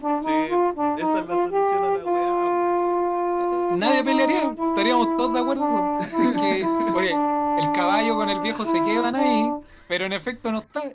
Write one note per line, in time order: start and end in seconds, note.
0.00 0.21 D4
0.21 0.47 D#4
0.47 0.72 F4
0.73 0.98 D4
0.98 1.23 D#4
1.26 1.48 F4
1.48 1.99 G4
2.00 3.78 F4
3.78 4.03 D4
4.03 4.53 D#4
4.54 5.55 E4
5.55 6.06 D4
6.09 6.32 E4
6.32 6.57 D4
6.58 7.06 E4
7.06 8.59 D4
8.61 9.12 E4
9.13 9.64 D4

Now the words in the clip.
Sí, esa es la solución a la weá. Nadie pelearía, estaríamos todos de acuerdo. En que, oye, el caballo con el viejo se quedan ahí, pero en efecto no está.